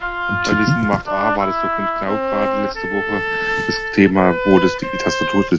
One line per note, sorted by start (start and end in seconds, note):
0.00 1.03 F4
1.05 1.38 D4
1.38 2.06 E4
2.06 2.75 C4
2.75 4.13 A4
4.14 4.81 B4
4.81 5.50 C5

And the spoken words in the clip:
Bei Wissen macht A war das doch genau gerade letzte Woche das Thema, wo das die Tastatur, die